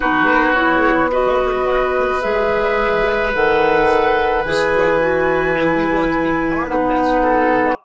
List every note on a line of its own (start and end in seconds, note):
0.00 2.24 B3
0.00 0.54 D#4
0.00 1.11 F#4
0.00 0.53 B4
0.53 1.10 E4
0.53 1.09 C#5
1.11 2.21 F#4
1.11 7.22 B4
1.11 2.21 D#5
2.21 3.35 G#3
2.21 3.32 G#4
2.21 3.32 E5
3.33 4.44 D#3
3.33 4.44 A4
3.33 4.43 F#5
4.43 6.67 E3
4.43 5.00 G#4
4.43 6.66 G#5
5.00 5.55 F#4
5.55 6.66 E4
6.66 7.75 B3
6.66 7.75 D#4
6.66 7.75 F#5
7.22 7.75 A4